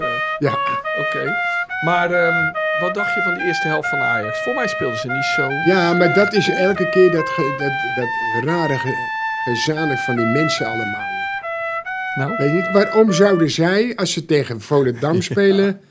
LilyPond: \new Staff \with { instrumentName = "trumpet" } { \time 4/4 \tempo 4 = 142 dis''4 cis''4 dis''4 f''4 | fis''4 f''4 dis''4 f''4 | g''4 f''4 dis''2 | f''4 g''4 f''4 g''4 |
dis''4 c''4 g''4 a''4 | ais''4 a''2 g''4 | e''4 fis''4 g''4 e''4 | fis''4 e''2 d''4 | }